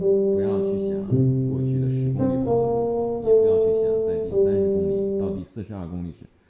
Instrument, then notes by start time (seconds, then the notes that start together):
tuba
0.00 G3
1.10 C3
2.18 C4
2.46 A#3
3.23 A3
4.31 G3